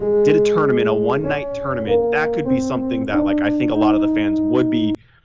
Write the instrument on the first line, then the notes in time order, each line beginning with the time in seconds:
tuba
0.00 G#3
1.23 C#4
1.87 A#3
2.45 C4
3.11 D4
3.72 D#4